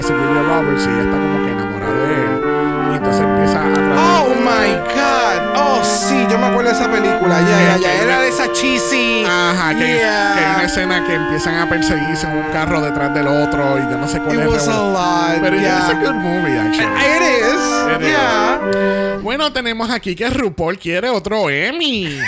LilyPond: <<
  \new Staff \with { instrumentName = "clarinet" } { \time 4/4 \tempo 4 = 100 ais'2. a'4~ | a'4 g'4 ais'4 c''4 | d''2 dis''4 f''4~ | f''4 d''2. |
g''2 gis''4 g''4~ | g''4 f''2.~ | f''4 g''2. | gis''4 g''8 f''8 dis''4 d''4 | }
  \new Staff \with { instrumentName = "trumpet" } { \time 4/4 f'4 g'2. | fis'4 d'4 g'4. f'8~ | f'2 g'4 f'4 | a'4 ais'2.~ |
ais'1~ | ais'1~ | ais'1 | c''4 d''4 g'8 a'8 b'4 | }
  \new Staff \with { instrumentName = "clarinet" } { \time 4/4 d'2. dis'4 | d'8 c'8 ais4 d'4 c'4 | ais2. c'4 | f'1 |
dis'2 f'4. dis'8~ | dis'4 d'2.~ | d'4 dis'2.~ | dis'4 d'4 dis'8 f'8 g'4 | }
  \new Staff \with { instrumentName = "cello" } { \time 4/4 ais4 g2 c4 | d4 g,4 g4 a4 | ais4 gis4 g4 a4 | f4 ais2. |
dis'4 d'2 dis'4 | dis4 ais2.~ | ais4 dis2 dis'4 | c'4 b4 c'4 g4 | }
>>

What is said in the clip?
hace Julia Roberts, y ella está como que enamorada de él, y entonces empieza a tratar... Oh my God. Oh, sí, yo me acuerdo de esa película. Ya, ya, ya. hay Era una- de esa cheesy. Ajá, que, Yeah. que hay una escena que empiezan a perseguirse en un carro detrás del otro, y yo no sé cuál It es. was a lot. Pero yeah. it's a good movie, actually. It is. It yeah. Bueno, tenemos aquí que RuPaul quiere otro Emmy.